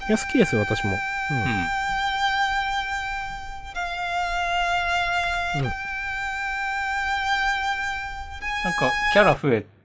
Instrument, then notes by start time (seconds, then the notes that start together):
violin
0.00 G5
3.74 F5
5.63 G5
8.40 G#5